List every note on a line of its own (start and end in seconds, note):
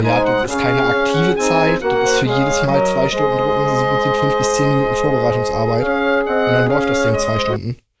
0.00 0.45 G#3
0.00 0.44 D#4
0.00 0.47 C5
0.00 0.24 G#5
0.24 0.46 F#5
0.45 0.89 C#3
0.45 1.34 C#4
0.45 1.81 G#4
0.45 1.13 F5
0.89 1.34 C#4
1.13 1.35 F#5
1.35 1.81 C4
1.35 1.78 D#4
1.35 1.80 G#5
1.78 2.23 A#3
1.78 2.23 F#4
1.78 2.02 A#4
1.78 2.25 F#5
2.02 2.25 C5
2.23 2.67 G#3
2.23 2.67 G#4
2.23 3.10 C#5
2.23 2.67 F5
2.67 3.11 F#3
2.67 3.12 A#4
2.67 5.78 D#5
3.10 5.77 G#3
3.10 7.45 G#4
3.10 5.77 C5
5.79 6.25 C#4
5.79 6.25 C#5
5.79 6.23 F5
6.25 6.67 C4
6.25 6.67 D#5
6.25 6.69 F#5
6.67 7.11 C#4
6.67 7.34 C#5
6.67 7.12 F5
7.12 7.56 G#3
7.12 7.56 D#5
7.35 7.56 C5
7.47 7.56 F#4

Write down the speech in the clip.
ja, das ist keine aktive Zeit. Das ist für jedes Mal zwei Stunden drucken. Das ist im Prinzip fünf bis zehn Minuten Vorbereitungsarbeit. Und dann läuft das Ding zwei Stunden.